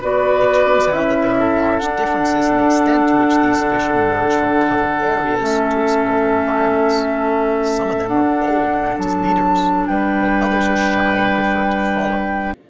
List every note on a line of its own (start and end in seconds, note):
0.00 0.91 B3
0.00 0.91 F#4
0.00 1.34 B4
0.00 0.92 D5
0.92 1.81 C#4
0.92 1.81 E4
0.92 1.78 E5
1.38 9.89 A4
1.78 3.59 D4
1.78 5.37 D4
1.78 5.37 F#5
3.59 5.38 D3
5.37 8.07 A3
5.37 8.06 C#4
5.37 8.08 E5
8.07 8.96 D4
8.07 12.54 D4
8.07 8.97 F#5
8.98 9.87 F#3
8.98 9.86 A5
9.86 12.54 G3
9.86 12.54 B4
9.86 12.54 G5